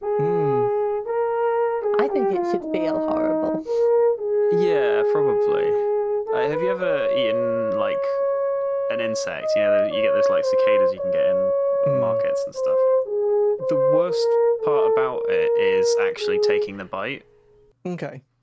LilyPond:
\new Staff \with { instrumentName = "horn" } { \time 4/4 \tempo 4 = 115 gis'2 ais'4. gis'8 | g'8 f'8 dis'2 ais'4 | gis'1 | a'8 b'8 cis''2.~ |
cis''2 dis''4 cis''4 | c''4 cis''2. | c''4 gis'4 c''4 ais'4 | a'4 ais'2 gis'4 | }